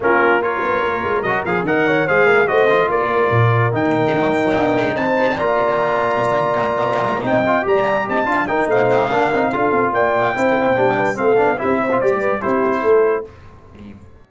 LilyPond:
<<
  \new Staff \with { instrumentName = "trumpet" } { \time 4/4 \tempo 4 = 145 ais'4 cis''2 dis''8 f''8 | fis''4 f''4 dis''4 d''4~ | d''4 g''2. | a''4 ais''2.~ |
ais''4. g''4 ais''4 a''8~ | a''8 g''8 f''2. | g''2. f''4 | e''4 d''4 c''2 | }
  \new Staff \with { instrumentName = "horn" } { \time 4/4 f'4 ais'2. | dis''8 cis''8 c''8 ais'8 c''4 ais'4~ | ais'1 | c''4 d''2.~ |
d''4. dis''4 d''4 dis''8 | f''8 ais'8 c''4 ais'4 a'4 | d''4 c''4. b'8 a'4 | g'8 c''4 b'8 g'4 a'4 | }
  \new Staff \with { instrumentName = "trombone" } { \time 4/4 cis'4 f'2 fis'8 gis'8 | ais'4 gis'4 fis'8 f'4.~ | f'4 dis'2.~ | dis'4 f'2.~ |
f'4. dis'8 f'8 g'4. | f'8 dis'4. d'8 dis'8 f'4~ | f'4 e'4 d'4 c'8 d'8 | e'8. f'16 g'4 e'2 | }
  \new Staff \with { instrumentName = "tuba" } { \time 4/4 ais4. b8 ais8 gis8 fis8 f8 | dis4 gis4 a4 ais4 | ais,4 dis4 dis'4 d'4 | c'4 ais2.~ |
ais4. c'4 g4 c'8 | d'8 dis'8 a4 ais8 c'8 d'8 c'8 | ais4 c'4 g4 a8 b8 | c'4 g4 c'4 a4 | }
>>